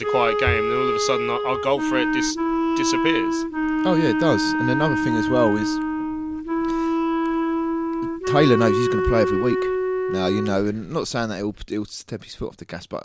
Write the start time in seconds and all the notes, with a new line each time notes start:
0.00 G#4
1.74 D#4
2.33 E4
3.49 D#4
6.44 E4
8.20 F#4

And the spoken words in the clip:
a quiet game, then all of a sudden our, our goal threat dis, disappears. Oh yeah, it does. And another thing as well is Taylor knows he's going to play every week now. You know, and not saying that he'll he'll step his foot off the gas, but